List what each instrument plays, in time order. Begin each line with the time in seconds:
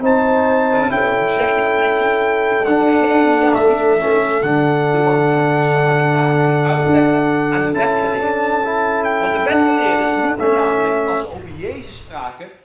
0.00 tuba C4, trombone D#4, horn C5, trumpet A5
0.88 tuba C#4, trombone E4, horn A4, trumpet G5
2.65 tuba D4, trombone D4, trumpet F#5
3.54 tuba A3, trumpet E5
3.99 trombone C#4
4.42 tuba D3, trombone D4, trumpet F#5
6.86 tuba D4
7.72 tuba C#4, trombone E4, trumpet A5
8.18 trombone D4
8.64 trombone E4
9.04 trumpet G5
9.47 trombone D4, tuba D4, trumpet F#5
10.38 tuba A3, trombone C#4, trumpet E5